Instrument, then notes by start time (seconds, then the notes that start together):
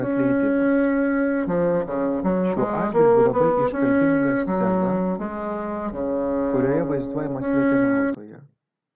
bassoon
0.00 C#4
1.46 F3
1.86 C#3
2.23 F#3
2.56 G#3
2.92 A#3
3.32 B3
3.72 C#4
4.46 F#3
5.18 G#3
5.92 C#3
7.39 C#4